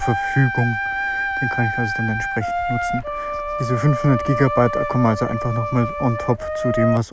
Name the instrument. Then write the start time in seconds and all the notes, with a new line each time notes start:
flute
0.00 G5
2.40 F5
3.03 D5
6.38 D#5